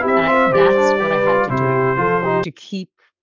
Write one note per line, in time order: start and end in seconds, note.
0.00 0.51 C4
0.00 0.24 E4
0.00 0.25 G4
0.06 0.52 E5
0.26 0.50 F4
0.26 1.00 C5
0.51 1.48 G3
0.51 0.75 G4
0.51 1.49 D5
0.76 0.98 D4
0.98 1.23 G4
0.98 1.48 B4
1.25 1.49 F4
1.48 1.97 C3
1.48 1.97 E4
1.48 1.98 G4
1.48 2.44 C5
1.97 2.44 F3
1.97 2.21 F4
1.97 2.22 A4
2.22 2.44 D#4
2.22 2.44 G4